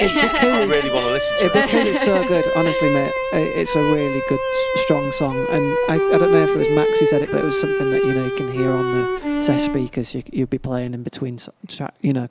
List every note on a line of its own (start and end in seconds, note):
0.00 0.66 E5
0.67 1.66 D5
1.66 3.64 C5
3.64 3.96 B4
3.96 5.28 C5
5.30 5.93 B4
5.93 6.58 G4
6.58 7.24 A4
7.26 8.55 G4
8.55 9.21 F#4
9.21 9.87 D4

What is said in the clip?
because I really want to listen to it, it. because it's so good, honestly, mate. It's a really good, strong song, and I, I don't know if it was Max who said it, but it was something that you know you can hear on the set speakers. You, you'd be playing in between, s- tra- you know.